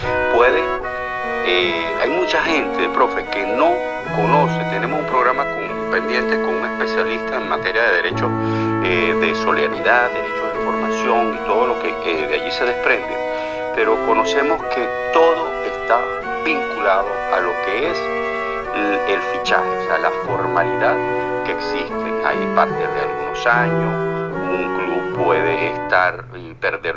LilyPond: <<
  \new Staff \with { instrumentName = "trumpet" } { \time 4/4 \tempo 4 = 74 b'8 cis''8 dis''4 e''4 fis''4~ | fis''4 gis''8 fis''8 e''4 cis''4~ | cis''2 a'4 cis''4 | e''4 cis''4 fis''2~ |
fis''4 e''4 dis''4 e''4 | fis''4 d''4 e''4 d''4 | cis''4 b'2 cis''4 | b'2 ais'4 b'4 | }
  \new Staff \with { instrumentName = "viola" } { \time 4/4 fis'4 b'2 cis''4 | b'2. a'4~ | a'2 e'4 a'4 | b'4 a'4 cis''4 b'4~ |
b'4 g'8 a'8 b'2 | cis''4 b'4 cis''4 b'4 | ais'4 fis'4. gis'8 a'4~ | a'4 g'4 fis'2 | }
  \new Staff \with { instrumentName = "trombone" } { \time 4/4 dis'8 e'8 fis'4 e'8 dis'8 cis'4 | dis'4 e'8 dis'8 e'2~ | e'2 cis'4 e'4~ | e'1 |
dis'4 e'4 fis'4 g'4 | fis'2 g'4 fis'4~ | fis'8 e'8 d'2 e'4 | fis'4 e'4 cis'4 d'4 | }
  \new Staff \with { instrumentName = "double bass" } { \time 4/4 b4. ais8 gis4 ais4 | b4 e4 gis4 a4~ | a2 a,4 a4 | gis4 a4 ais4 b4~ |
b4 c'4 b2 | ais4 b4 ais4 b4 | fis4 b,4 b4 a8 g8 | dis4 e4 fis4 b,4 | }
>>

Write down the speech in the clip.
puede, eh, hay mucha gente, profe, que no conoce, tenemos un programa con, pendiente con un especialista en materia de derechos eh, de solidaridad, derechos de formación y todo lo que eh, de allí se desprende, pero conocemos que todo está vinculado a lo que es el, fichaje, o sea, la formalidad que existen. Hay parte de algunos años, un club puede estar y perder